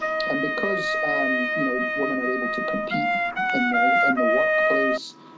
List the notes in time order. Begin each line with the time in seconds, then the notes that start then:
0.00 D#5
2.90 F5
3.35 F#5
3.73 F5
4.16 D#5